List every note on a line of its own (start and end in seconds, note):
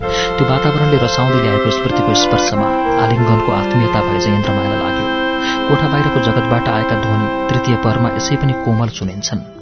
0.00 1.26 F3
0.00 1.26 A4
0.00 2.19 C5
0.00 1.25 F5
1.25 1.87 C4
1.25 1.89 G4
1.25 1.89 E5
1.87 2.51 D4
1.87 2.52 F4
1.87 2.53 F5
2.19 2.50 B4
2.51 2.83 C4
2.51 3.14 E4
2.51 8.81 C5
2.51 3.14 G5
2.83 3.15 A#3
3.14 3.46 A3
3.14 4.40 F4
3.14 4.41 A5
3.46 3.78 G3
3.80 4.39 F3
4.39 8.81 C4
4.39 8.81 E4
4.39 8.81 G5